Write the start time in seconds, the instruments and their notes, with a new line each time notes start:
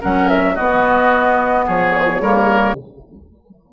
0.00 bassoon F#3, clarinet C#4, oboe A#4, flute F#5
0.28 flute E5
0.55 bassoon B3, oboe F#4, flute D#5
0.61 clarinet B3
1.66 bassoon F3, oboe G#4, flute C#5
2.21 bassoon G3, clarinet A#3, oboe A#4